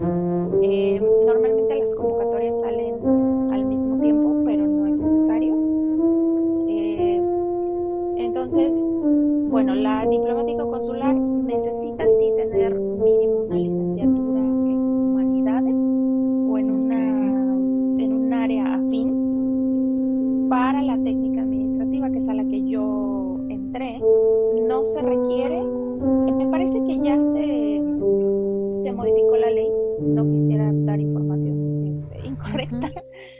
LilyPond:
\new Staff \with { instrumentName = "tuba" } { \time 4/4 \tempo 4 = 60 f8 g8 a4 ais4 c'4 | d'4 dis'4 e'4 f'4~ | f'8 e'8 d'8 c'8 ais4 c'8 ais8 | a8 g8 a8 f8 c'2~ |
c'1~ | c'1 | a4 b4 c'4 d'4 | g4 a4 d2 | }